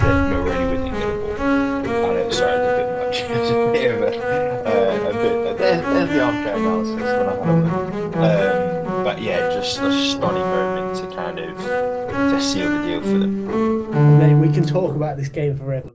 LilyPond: \new Staff \with { instrumentName = "double bass" } { \time 4/4 \tempo 4 = 129 cis'4 c'4 gis4 cis'4 | ais4 b2 ais4~ | ais4 b4 ais8 gis8 ais4 | b8 cis'8 d'4 a4 b4 |
e8 fis8 gis8 e8 b4 fis4 | b4 cis'4 fis2~ | fis4 b4 cis'4 d'4 | g4 a4 d2 | }